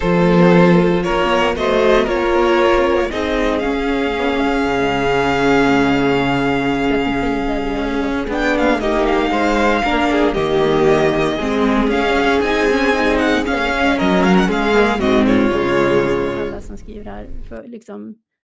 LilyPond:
<<
  \new Staff \with { instrumentName = "violin" } { \time 4/4 \tempo 4 = 116 c''2 cis''4 dis''4 | cis''2 dis''4 f''4~ | f''1~ | f''1 |
g''8 f''8 dis''8 f''2~ f''8 | dis''2. f''4 | gis''4. fis''8 f''4 dis''8 f''16 fis''16 | f''4 dis''8 cis''2~ cis''8 | }
  \new Staff \with { instrumentName = "violin" } { \time 4/4 a'2 ais'4 c''4 | ais'2 gis'2~ | gis'1~ | gis'1~ |
gis'4 g'4 c''4 ais'8 gis'8 | g'2 gis'2~ | gis'2. ais'4 | gis'4 fis'8 f'2~ f'8 | }
  \new Staff \with { instrumentName = "viola" } { \time 4/4 f'2. fis'4 | f'2 dis'4 cis'4~ | cis'1~ | cis'1 |
d'4 dis'2 d'4 | ais2 c'4 cis'4 | dis'8 cis'8 dis'4 cis'2~ | cis'8 ais8 c'4 gis2 | }
  \new Staff \with { instrumentName = "cello" } { \time 4/4 f2 ais4 a4 | ais2 c'4 cis'4~ | cis'4 cis2.~ | cis2. cis'4 |
b4 ais4 gis4 ais4 | dis2 gis4 cis'4 | c'2 cis'4 fis4 | gis4 gis,4 cis2 | }
>>